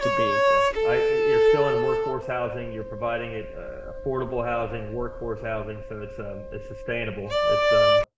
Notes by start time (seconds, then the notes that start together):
0.00 C#5
0.74 A4
2.20 C5
7.30 D5